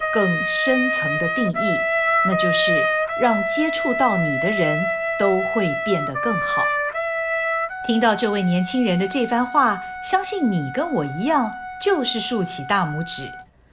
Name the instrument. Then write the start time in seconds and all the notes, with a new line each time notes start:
trumpet
0.00 D#5
1.54 E5
2.30 D#5
3.08 E5
6.14 D5
6.93 E5
7.69 F#5